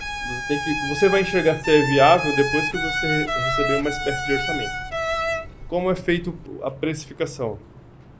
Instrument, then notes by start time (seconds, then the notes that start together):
violin
0.00 G#5
1.63 A5
2.17 G#5
2.73 F#5
3.27 E5
3.84 F#5
4.91 E5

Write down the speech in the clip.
você tem que você vai enxergar se é viável depois que você receber uma espécie de orçamento. Como é feito a precificação?